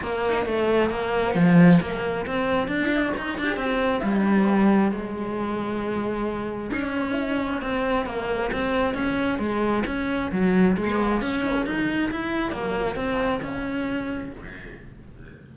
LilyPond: \new Staff \with { instrumentName = "cello" } { \time 4/4 \tempo 4 = 134 ais4 a4 ais4 f4 | ais4 c'4 d'4 dis'8 d'8 | c'4 g2 gis4~ | gis2. cis'4~ |
cis'4 c'4 ais4 c'4 | cis'4 gis4 cis'4 fis4 | gis4 cis'4 dis'4 e'4 | ais4 c'4 cis'2 | }